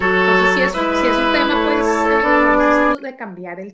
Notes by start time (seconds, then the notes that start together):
0.00 F#3 F#4 A4 C#5
0.73 G#3 E4 B4 E5
1.49 A3 C#5
1.85 A4
2.22 B3 D4 D5
2.57 G#4